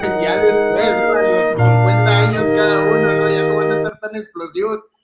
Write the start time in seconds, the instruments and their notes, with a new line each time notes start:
0.00 tuba F#3, trombone D#4, horn A#4, trumpet F#5
0.40 tuba G#3
0.77 tuba A#3, trumpet F5
1.15 trumpet D#5
1.55 tuba A#2, trombone D4, trumpet F5
1.94 horn G#4
2.32 tuba D#3, trombone A#3, horn G4, trumpet D#5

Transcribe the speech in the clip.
ya después, ¿no? A los 50 años cada uno, ¿no? Ya no van a estar tan explosivos.